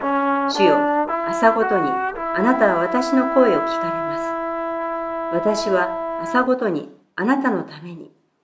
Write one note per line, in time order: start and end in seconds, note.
0.01 0.55 C#4
0.55 1.08 D4
1.08 1.60 E4
1.60 2.14 F#4
2.15 6.47 E4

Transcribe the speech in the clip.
主よ朝ごとにあなたは私の声を聞かれます。私は朝ごとにあなたのために